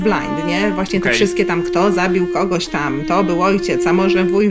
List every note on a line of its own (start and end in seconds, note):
0.00 0.86 D4
0.88 2.65 F4
2.67 3.55 D#4
3.57 4.40 F4